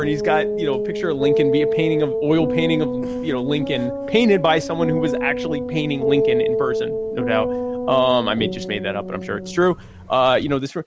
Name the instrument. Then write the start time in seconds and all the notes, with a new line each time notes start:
tuba
0.00 G#3
1.17 A3
2.39 B3
3.58 C#4
4.78 B3
5.98 A3
7.17 B3
8.39 F#3